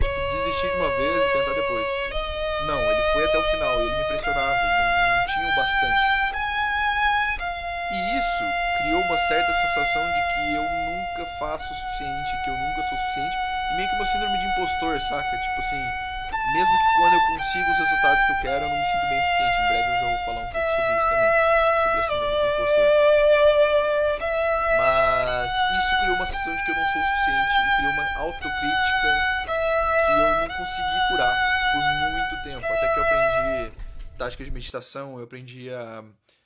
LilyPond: \new Staff \with { instrumentName = "violin" } { \time 4/4 \tempo 4 = 57 cis''2 dis''2 | f''4 g''4 gis''4 f''4~ | f''2. fis''4~ | fis''2.~ fis''8 a''8~ |
a''8 g''4 f''2 e''8~ | e''4 d''2 e''4 | fis''4 g''2 fis''4 | e''4 fis''2 e''4 | }